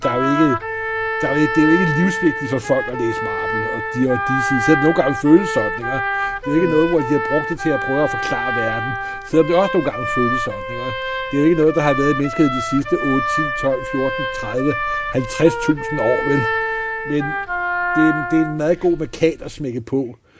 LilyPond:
\new Staff \with { instrumentName = "oboe" } { \time 4/4 \tempo 4 = 103 e'4 a'2.~ | a'8 gis'8 a'2 g'4~ | g'4 a'4 g'4 b'4 | a'4 g'2. |
c''4 d''4 c''2 | d''4 e''4 d''4. c''8~ | c''4 d''4 c''8 ais'8 a'4~ | a'4. g'8 f'2 | }